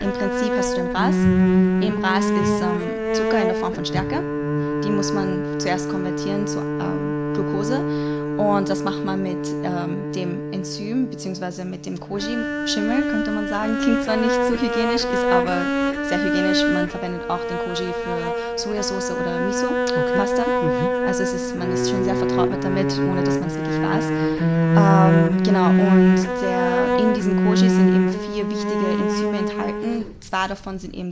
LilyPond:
\new Staff \with { instrumentName = "cello" } { \time 4/4 \tempo 4 = 64 b4 fis4 gis4 a4 | d1~ | d1~ | d4 d'4. cis'8 b8 ais8 |
b8 cis'8 d'4 ais2 | b2. b,4 | cis4 dis4 e4 fis4 | b4 fis4 gis2 | }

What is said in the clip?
im Prinzip hast du den Ras. Im Ras ist ähm, Zucker in der Form von Stärke. Die muss man zuerst konvertieren zu ähm, Glucose und das macht man mit ähm, dem Enzym beziehungsweise mit dem Koji-Schimmel, könnte man sagen. Klingt zwar nicht so hygienisch, ist aber sehr hygienisch. Man verwendet auch den Koji für Sojasauce oder Miso-Pasta. Okay. Mhm. Also es ist, man ist schon sehr vertraut mit damit, ohne dass man es wirklich weiß. Ähm, genau, und der, in diesem Koji sind eben vier wichtige Enzyme enthalten. Zwei davon sind eben